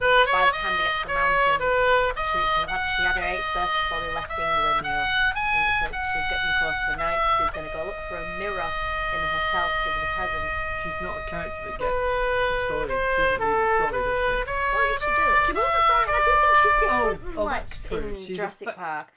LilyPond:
\new Staff \with { instrumentName = "oboe" } { \time 4/4 \tempo 4 = 112 b'8 cis''8 dis''4 cis''4 b'4 | dis''4 fis''4 dis''2 | e''4 fis''4 gis''4 fis''4~ | fis''4 e''4 dis''2~ |
dis''1~ | dis''2 b'2 | c''4 a'4 b'4 cis''4 | d''4 e''4 d''2 | }